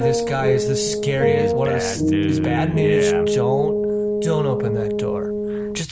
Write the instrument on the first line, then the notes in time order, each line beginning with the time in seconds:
tuba
0.00 A#3
0.41 G#3
1.19 A#3
1.96 D#3
2.72 G#3